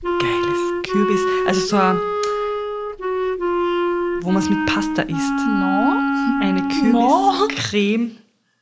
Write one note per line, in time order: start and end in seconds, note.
0.02 0.85 F4
0.85 1.67 F#4
1.67 2.94 G#4
2.98 3.37 F#4
3.37 4.22 F4
4.25 5.07 D#4
5.07 7.61 C#4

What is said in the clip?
geiles Kürbis. Also so ein, wo man es mit Pasta isst. No. Eine Kürbiscreme.